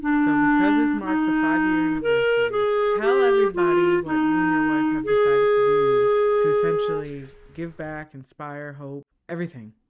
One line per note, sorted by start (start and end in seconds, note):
0.00 1.00 D4
1.02 2.00 D#4
2.00 2.50 A#4
2.50 3.00 G#4
3.01 3.51 G4
3.53 4.03 F4
4.04 5.04 D#4
5.04 7.04 G#4